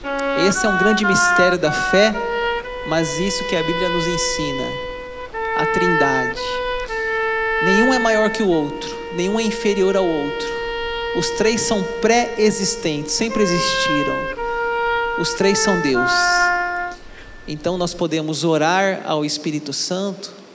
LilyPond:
\new Staff \with { instrumentName = "oboe" } { \time 4/4 \tempo 4 = 113 cis'4 fis'4 f'4 fis'4 | ais'4 b'2.~ | b'2 a'2 | b'4 a'2. |
ais'1~ | ais'1~ | ais'4 c''2 ais'4~ | ais'4 a'4 f'2 | }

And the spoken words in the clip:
Esse é um grande mistério da fé, mas isso que a Bíblia nos ensina, a Trindade. Nenhum é maior que o outro, nenhum é inferior ao outro. Os três são pré-existentes, sempre existiram. Os três são Deus. Então nós podemos orar ao Espírito Santo,